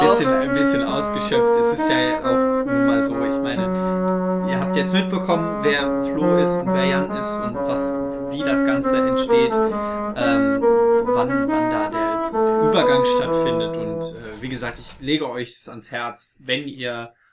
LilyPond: \new Staff \with { instrumentName = "bassoon" } { \time 4/4 \tempo 4 = 136 ais8 c'8 cis'4 gis4 ais4 | dis'4 c'4 cis'4 cis4 | fis1 | gis4 cis4 f4 fis4 |
gis4 cis2 cis'4 | c'4 ais8 a8 gis4 cis'4 | ais4 b8 cis'8 dis'4 e'4 | a4 b4 e2 | }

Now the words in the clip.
bisschen, ein bisschen ausgeschöpft. Es ist ja auch nun mal so, ich meine, ihr habt jetzt mitbekommen, wer Flo ist und wer Jan ist und was, wie das Ganze entsteht, ähm, wann, wann da der, der Übergang stattfindet. Und äh, wie gesagt, ich lege euch ans Herz, wenn ihr